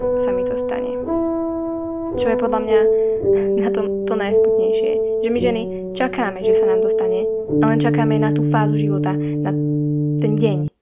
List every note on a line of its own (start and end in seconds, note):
0.00 1.06 B3
1.06 2.13 E4
2.14 2.67 B3
2.67 3.20 A3
3.22 4.28 G3
4.28 5.35 A3
5.39 6.41 F#3
6.41 7.48 A3
7.49 10.68 D3